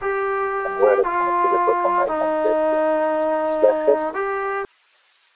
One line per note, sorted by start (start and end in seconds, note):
0.01 1.04 G4
1.04 2.07 F4
2.07 4.14 D#4
4.14 4.65 G4